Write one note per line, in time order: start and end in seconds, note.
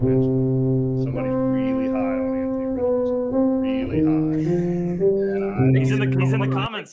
0.00 1.10 C3
1.15 2.76 C4
2.76 3.31 B3
3.31 3.86 C4
3.92 4.44 D#3
4.44 4.98 F3
4.98 5.54 G3
5.57 6.66 C3